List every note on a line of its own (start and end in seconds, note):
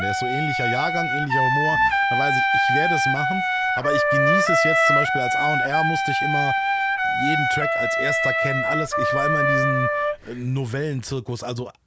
0.00 1.26 F#5
1.29 1.90 A5
1.90 3.16 G5
3.16 3.79 F#5
3.83 4.46 D5
4.46 5.04 E5
5.04 5.67 F#5
5.72 6.97 G5
6.97 7.60 F#5
7.60 8.87 E5
8.91 10.17 D5